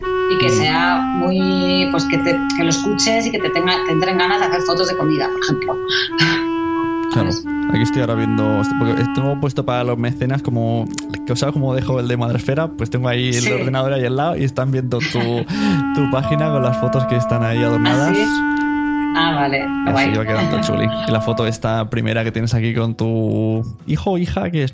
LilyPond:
\new Staff \with { instrumentName = "clarinet" } { \time 4/4 \tempo 4 = 89 fis'4 c'4 cis'2~ | cis'4 fis'2.~ | fis'4 e'2 d'4 | cis'2 d'2~ |
d'1~ | d'2. cis'4 | a2 d'2~ | d'4 cis'4 a2 | }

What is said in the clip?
y que sea muy, pues que, te- que lo escuches y que te, tenga, te entren ganas de hacer fotos de comida, por ejemplo. Claro. ¿Sabes? Aquí estoy ahora viendo, porque tengo puesto para los mecenas como, que sabes cómo dejo el de Madresfera, pues tengo ahí el Sí. ordenador ahí al lado y están viendo tu, tu página con las fotos que están ahí adornadas. ¿Ah, sí? Ah, vale. Y así va quedando chuli. Y la foto esta primera que tienes aquí con tu hijo o hija, que es